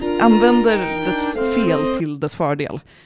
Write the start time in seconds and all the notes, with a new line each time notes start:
0.00 D4 F4 A#4 A#5
0.65 D#4 G5
1.03 D4
1.33 A3 C4 C5 F5
1.66 D#5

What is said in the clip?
använder dess fel till dess fördel,